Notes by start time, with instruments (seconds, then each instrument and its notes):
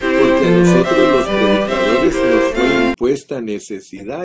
0.00 cello C4, viola E4, violin G4 C5
0.42 cello F3, viola F4, violin A4
0.63 violin B4 D5
0.83 cello C4, viola G4, violin C5 E5
1.25 cello G3, violin B4 D5
1.66 cello C4, violin C5 E5
2.09 cello A#3, viola E4, violin G4 C5
2.50 cello A3, viola C4, violin F4 F5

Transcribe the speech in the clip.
Porque a nosotros los predicadores nos fue impuesta necesidad.